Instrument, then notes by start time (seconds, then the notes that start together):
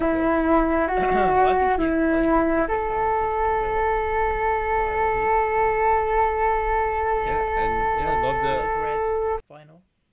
flute
0.00 E4
0.87 F#4
1.77 E4
2.68 A4